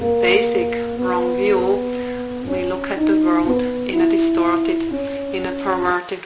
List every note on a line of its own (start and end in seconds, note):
0.00 0.97 A#3
0.97 2.45 B3
2.46 2.96 C#4
2.96 3.45 D#4
3.46 3.92 B3
3.92 4.90 E4
4.90 5.88 C#4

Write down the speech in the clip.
basic wrong view, we look at the world in a distorted, in a perverted